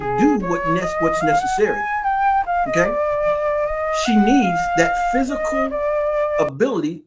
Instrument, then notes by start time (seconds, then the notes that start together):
flute
0.00 G#4
0.41 C#5
0.81 D#5
1.20 F5
1.39 F#5
1.64 G#5
2.03 G5
2.46 F5
2.66 D#5
2.85 D5
3.65 D#5
4.04 F#5
4.43 F5
5.28 D#5
5.70 D5